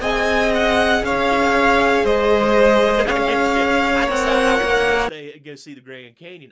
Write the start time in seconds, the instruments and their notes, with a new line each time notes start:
0.00 cello C4, viola G#4, violin D#5 G#5
0.54 violin F#5
1.01 cello C#4, violin C#5 F5
2.03 cello G#3, violin C5 D#5
3.07 cello C#4, violin C#5 F5
4.05 cello C4, viola A#4, violin F#5
4.62 cello A#3